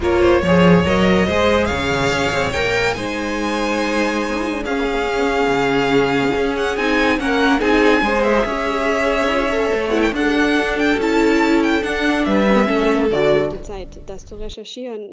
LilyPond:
<<
  \new Staff \with { instrumentName = "violin" } { \time 4/4 \tempo 4 = 142 cis''2 dis''2 | f''2 g''4 gis''4~ | gis''2. f''4~ | f''2.~ f''8 fis''8 |
gis''4 fis''4 gis''4. e''8~ | e''2.~ e''8 fis''16 g''16 | fis''4. g''8 a''4. g''8 | fis''4 e''2 d''4 | }
  \new Staff \with { instrumentName = "violin" } { \time 4/4 ais'8 c''8 cis''2 c''4 | cis''2. c''4~ | c''2. gis'4~ | gis'1~ |
gis'4 ais'4 gis'4 c''4 | cis''1 | a'1~ | a'4 b'4 a'2 | }
  \new Staff \with { instrumentName = "viola" } { \time 4/4 f'4 gis'4 ais'4 gis'4~ | gis'2 ais'4 dis'4~ | dis'2. cis'4~ | cis'1 |
dis'4 cis'4 dis'4 gis'4~ | gis'2~ gis'8 a'4 e'8 | d'2 e'2 | d'4. cis'16 b16 cis'4 fis'4 | }
  \new Staff \with { instrumentName = "cello" } { \time 4/4 ais4 f4 fis4 gis4 | cis4 cis'8 c'8 ais4 gis4~ | gis2. cis'4~ | cis'4 cis2 cis'4 |
c'4 ais4 c'4 gis4 | cis'2. a4 | d'2 cis'2 | d'4 g4 a4 d4 | }
>>